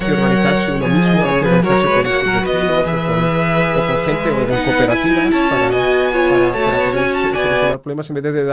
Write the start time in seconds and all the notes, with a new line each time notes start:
0.00 F#3 A#4 C#5 F#5
0.80 F3 G#4 G#5
1.02 D#5
1.23 C#3 C#5
1.43 F3 B4
1.62 F#3 F#4 A#4 C#5
1.85 G#3 B4
2.03 A#3 C#5 F#5
2.24 F#3 A#4
2.41 B3 B4 D#5
2.83 E3 G#4 E5
4.09 G#3
4.48 B3 D#4 F#5
4.89 E4 G#5
5.09 D#4
5.31 C#4 C#5 A5
5.52 F#4
5.70 B3 D#5 G#5
6.12 F4 C#5
6.52 A3 F#4 A5
6.73 B3
6.92 C#4 G#5
7.13 A5
7.33 B3 D5 G#5